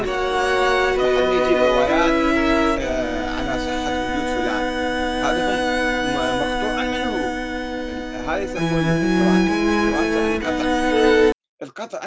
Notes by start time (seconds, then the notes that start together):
0.00 A#3 F#4 C#5
0.07 F#5
0.95 B3 B4 D#5
1.87 C#4 E4 E5
2.34 A#4
2.78 B3 D#4 B4 F#5
8.54 E3 E4 G#5
9.00 F#3
9.48 G#3
9.94 A3
10.41 B3 D#4 F#5
10.90 A4